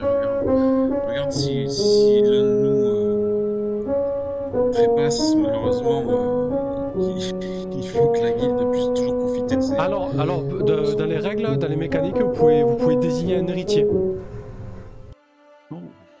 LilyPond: \new Staff \with { instrumentName = "tuba" } { \time 4/4 \tempo 4 = 136 cis'4 c'4 cis'4 cis4 | gis1~ | gis8. cis'4. b8 ais4 dis'16~ | dis'16 cis'8 b8 ais8 b4 cis'4 fis16~ |
fis2 ais4 b4~ | b4. c'8 cis'4 cis4 | gis2 cis4 cis'8 b8 | ais4 b4 fis4 gis8 fis8 | }